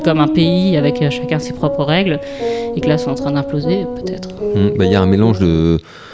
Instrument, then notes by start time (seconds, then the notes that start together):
tuba
0.00 D#4
0.41 C#4
0.79 B3
1.61 C#4
2.39 A#3
2.81 B3
3.19 C#4
3.63 B3
4.01 F#3
4.38 G#3
4.80 A#3
5.22 F#3